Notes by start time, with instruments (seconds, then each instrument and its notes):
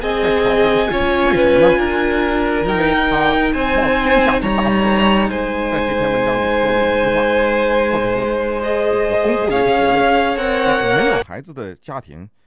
0.00 cello C4, viola G#4, violin D#5 G#5
0.87 cello C#4, viola F4, violin C#5
1.34 violin B4
1.78 cello D4, violin A#4
2.65 cello D#4, viola D#4, violin G5
3.53 cello C4, violin C5 G#5
4.41 cello G3, violin C#5 A#5
5.30 cello G#3, violin C5 G#5
8.60 viola G#4, violin D#5
9.49 cello C#4, violin C#5 F5
10.36 cello C4, viola A#4, violin F#5
10.80 cello A#3